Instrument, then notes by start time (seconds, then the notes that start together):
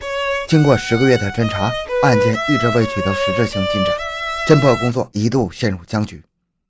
violin
0.01 C#5
0.48 F#5
1.40 D#5
1.88 B4
2.33 E5
2.79 C#5
3.52 D5
3.98 E5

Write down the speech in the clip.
经过十个月的侦查，案件一直未取得实质性进展，侦破工作一度陷入僵局。